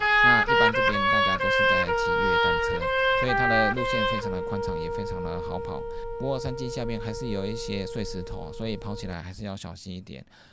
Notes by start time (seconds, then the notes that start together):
0.00 G#4
0.47 A#4
0.73 C5
0.92 C#5
1.39 C5
1.87 A#4
2.80 C5
3.27 G4
3.76 C5
4.22 A#4